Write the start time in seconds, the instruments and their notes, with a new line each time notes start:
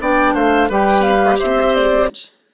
0.00 bassoon B3, clarinet D4, oboe D5, flute G5
0.34 bassoon A3, oboe C5, flute F5
0.69 bassoon G3, clarinet G4, oboe B4, flute G5
1.02 flute F5
1.39 bassoon C4, oboe C5, flute E5
1.74 flute D5